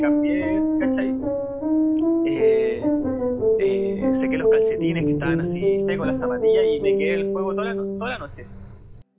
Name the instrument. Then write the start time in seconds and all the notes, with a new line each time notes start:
tuba
0.00 D4
0.41 D#4
0.80 C4
1.22 C#4
1.61 D#4
2.00 E4
2.37 A3
2.81 D4
3.03 C4
3.18 B3
3.39 A3
3.58 G3
4.01 C4
4.41 A3
4.77 E3
4.99 D3
5.23 E3
5.41 F3
5.60 G3
6.02 C4
6.20 B3
6.39 A3
6.81 G3